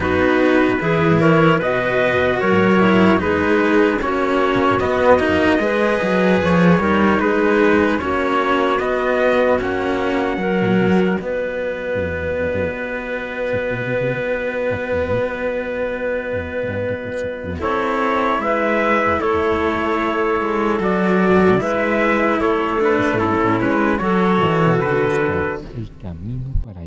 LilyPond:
<<
  \new Staff \with { instrumentName = "trumpet" } { \time 4/4 \tempo 4 = 75 b'4. cis''8 dis''4 cis''4 | b'4 cis''4 dis''2 | cis''4 b'4 cis''4 dis''4 | fis''2 dis''2~ |
dis''1~ | dis''2 cis''4 e''4 | cis''2 d''4 e''4 | cis''8 b'8 a'8 b'8 cis''4 b'4 | }
  \new Staff \with { instrumentName = "clarinet" } { \time 4/4 fis'4 gis'8 ais'8 b'4 ais'4 | gis'4 fis'2 b'4~ | b'8 ais'8 gis'4 fis'2~ | fis'4 ais'4 b'2~ |
b'1~ | b'2 a'4 b'4 | a'2. b'4 | a'4 e'4 a'2 | }
  \new Staff \with { instrumentName = "cello" } { \time 4/4 dis'4 e'4 fis'4. e'8 | dis'4 cis'4 b8 dis'8 gis'4~ | gis'8 dis'4. cis'4 b4 | cis'4 fis'2.~ |
fis'1~ | fis'2 e'2~ | e'2 fis'4 e'4~ | e'8 d'8 cis'4 fis'2 | }
  \new Staff \with { instrumentName = "cello" } { \time 4/4 b4 e4 b,4 fis4 | gis4 ais4 b8 ais8 gis8 fis8 | f8 g8 gis4 ais4 b4 | ais4 fis4 b2~ |
b1~ | b2 c'4 gis4 | a4. gis8 fis4 gis4 | a4. gis8 fis8 e8 d4 | }
>>